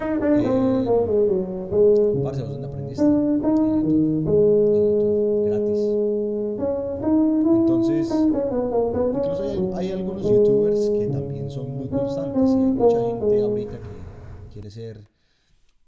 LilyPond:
\new Staff \with { instrumentName = "tuba" } { \time 4/4 \tempo 4 = 141 dis'8 d'8 c'4 ais8 gis8 fis4 | gis4 cis2 d'4 | dis'4 dis4 gis2~ | gis2.~ gis8 cis'8~ |
cis'8 dis'4 e'4. dis'8 cis'8 | b8 ais8 b8 cis'4 fis4. | gis2 cis2 | cis'4 c'4 ais4 gis4 | }